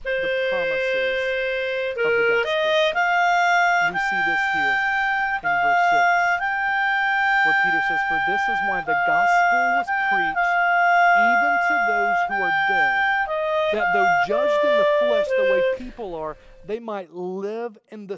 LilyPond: \new Staff \with { instrumentName = "clarinet" } { \time 4/4 \tempo 4 = 122 c''1 | ais'4 dis''4 f''2 | g''2. f''4~ | f''4 g''2.~ |
g''2 f''2 | g''4 f''2.~ | f''4 g''2 dis''4 | f''4 d''2 c''4 | }